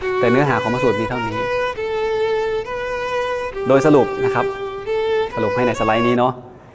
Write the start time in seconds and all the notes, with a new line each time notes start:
0.01 F#4
0.44 B4
1.11 A#4
1.31 B4
1.76 A4
2.64 B4
3.53 G4
4.85 A4
5.31 B4
5.74 C#5